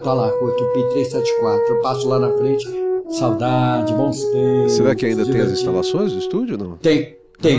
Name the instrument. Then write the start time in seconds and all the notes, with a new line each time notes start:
horn
0.00 B4
1.11 A#4
1.87 G#4
2.65 F#4
3.05 E4
3.40 D#4
4.16 G#4
4.93 F#4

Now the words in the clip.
tá lá, Rua Tupi 374. Eu passo lá na frente, saudade, bons tempos. Será que ainda divertido. tem as instalações do estúdio não? Tem, tem.